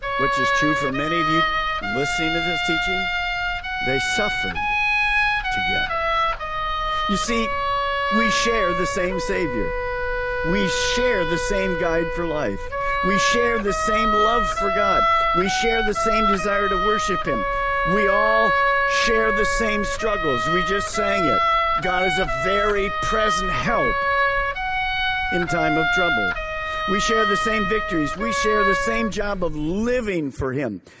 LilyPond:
\new Staff \with { instrumentName = "oboe" } { \time 4/4 \tempo 4 = 66 cis''4 dis''4 f''2 | fis''4 gis''4 fis''8 e''8 dis''4 | cis''2 b'2~ | b'2 cis''4 dis''4 |
e''4 fis''8 e''8 dis''4 cis''4~ | cis''2 dis''4 e''4 | fis''8 e''8 dis''4 cis''4 fis''4 | f''4 dis''2 cis''4 | }